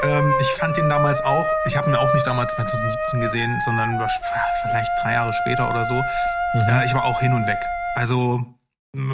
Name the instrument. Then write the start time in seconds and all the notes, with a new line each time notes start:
flute
0.00 C5
0.58 D5
1.13 D#5
1.70 D5
2.23 D#5
3.34 G#5
3.90 F#5
4.20 F5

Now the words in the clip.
Ähm, ich fand den damals auch, ich habe ihn auch nicht damals 2017 gesehen, sondern vielleicht drei Jahre später oder so. Mhm. Äh, ich war auch hin und weg. Also